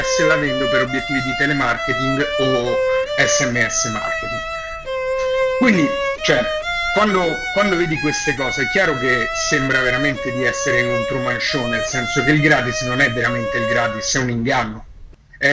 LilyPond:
\new Staff \with { instrumentName = "violin" } { \time 4/4 \tempo 4 = 136 c''4 d''4 f''2 | e''4 d''4 c''4 d''4 | e''2. c''4~ | c''4 cis''4 dis''4 f''4 |
fis''2 gis''4 fis''4 | e''2 dis''4 cis''4~ | cis''2 dis''4 f''4 | dis''2 cis''2 | }